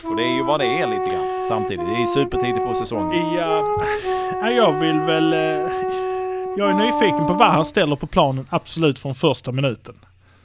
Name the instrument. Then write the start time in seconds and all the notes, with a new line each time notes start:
saxophone
0.00 E4
0.56 F#4
1.72 F4
2.28 F#4
2.90 D#4
3.44 G#4
3.99 F#4
6.59 D4